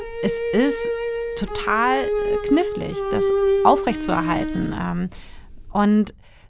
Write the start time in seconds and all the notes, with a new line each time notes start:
0.00 A#4
1.46 G#4
2.91 G4
3.86 D#4